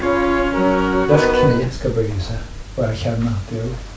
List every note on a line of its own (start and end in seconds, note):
0.00 0.56 C#3
0.00 1.08 C#4
0.00 0.53 F4
0.00 0.53 C#5
0.53 1.09 F#3
0.53 1.60 F#4
0.53 1.06 A#4
1.08 1.62 D#3
1.08 1.61 B3
1.08 1.62 B4